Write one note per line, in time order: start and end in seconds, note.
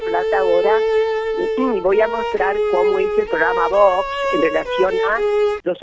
0.00 1.86 A4
1.90 2.37 A#4
2.38 3.26 G#4
3.26 3.73 A#4
3.73 4.65 C#5
4.65 4.88 B4
4.89 5.12 A4
5.15 5.60 G#4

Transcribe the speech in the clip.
Plata ahora y, voy a mostrar cómo es el programa Vox en relación a los